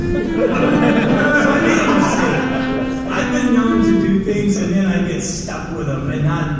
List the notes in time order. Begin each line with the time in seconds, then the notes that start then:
0.00 F4
0.26 E4
0.57 D4
1.06 C4
1.33 D4
1.57 E4
1.86 D4
2.12 C4
3.17 B3
3.66 E4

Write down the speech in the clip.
so I made a mistake. I've been known to do things and then I get stuck with them, and not